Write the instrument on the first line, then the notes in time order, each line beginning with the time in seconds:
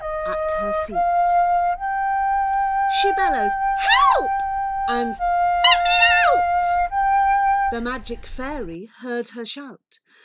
flute
0.00 D#5
0.91 F5
1.75 G5
5.17 F5
6.90 G5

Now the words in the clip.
at her feet. She bellowed, Help! and out! The magic fairy heard her shout.